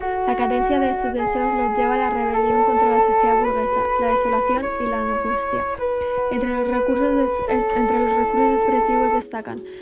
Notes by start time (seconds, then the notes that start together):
0.00 F#4
1.17 G#4
2.33 A4
3.44 B4
4.62 C#5
5.78 B4
7.47 A4